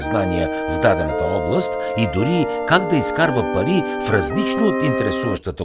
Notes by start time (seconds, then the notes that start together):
0.00 D#4 A#4 G5
1.07 A3 C5 F5
2.15 A#3 D4 A#4
2.67 G#4
3.21 B3 G4 G5
4.29 C4 D#5